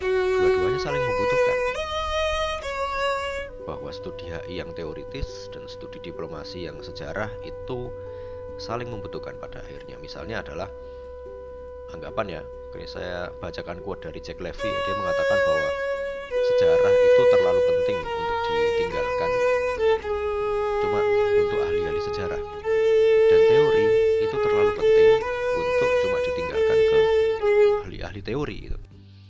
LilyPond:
\new Staff \with { instrumentName = "violin" } { \time 4/4 \tempo 4 = 69 fis'4 b'4 dis''4 cis''4 | b'1~ | b'1~ | b'1~ |
b'8. cis''2 b'4~ b'16~ | b'8. ais'4 b'4 a'16 gis'4~ | gis'2 a'2 | gis'8 a'8 b'4. a'4 gis'8 | }